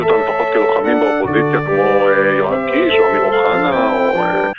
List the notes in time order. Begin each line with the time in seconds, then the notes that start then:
0.00 A3 A4 C#5 E5
0.83 D4 D5 F#5
1.23 D3 F#4 A4 D5
1.65 G3 G4 B4
2.46 C4 C5 E5
2.67 B3
2.89 A3 A4
3.12 G3
3.29 A3 F5
3.49 F3
3.71 C4 E4 G5
4.12 F3 D4
4.31 G3 B4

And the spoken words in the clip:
אותם לפחות כלוחמים באופוזיציה, כמו אה, יואב קיש, או אמיר אוחנה, או אה,